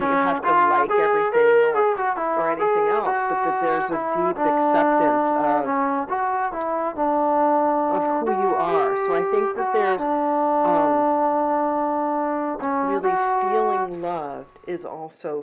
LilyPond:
\new Staff \with { instrumentName = "trombone" } { \time 4/4 \tempo 4 = 138 cis'4 f'4 gis'4 ais'4 | gis'8 fis'8 e'4 gis'4 fis'4~ | fis'4 e'4 d'2~ | d'4 cis'4 fis'4 e'4 |
d'2. fis'4 | g'2 fis'4 d'4~ | d'1~ | d'4 cis'4 fis'2 | }